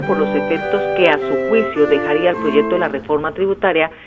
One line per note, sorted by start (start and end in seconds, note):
0.00 0.58 G3
0.00 0.59 D4
0.00 0.59 B4
0.00 1.17 G5
0.59 1.16 B3
0.59 1.74 G4
0.59 1.16 D5
1.16 1.74 C4
1.16 1.75 C5
1.16 1.75 E5
1.74 2.31 D4
1.74 2.32 F4
1.74 2.92 A4
1.74 2.32 D5
2.33 2.92 A3
2.33 2.91 E4
2.33 2.90 C5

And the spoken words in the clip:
por los efectos que a su juicio dejaría el proyecto de la reforma tributaria